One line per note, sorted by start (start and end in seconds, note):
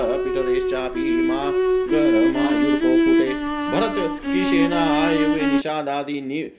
0.00 0.94 F#4
0.94 1.40 E4
1.41 1.87 F#4
1.89 2.33 E4
2.33 2.80 D4
2.80 3.25 E4
3.25 4.19 D4
4.23 4.69 C#4
4.69 5.38 D4
5.38 5.61 C#4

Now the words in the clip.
पिटरेश्चापी मा मायुर्को कुटे भरत की सेना आए हुए निषाद आदि नि,